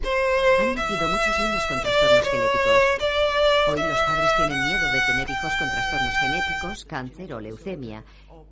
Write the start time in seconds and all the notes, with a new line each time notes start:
0.04 C5
0.76 E5
1.84 D5
2.23 C#5
2.99 D5
3.76 E5
4.50 F#5
5.27 G5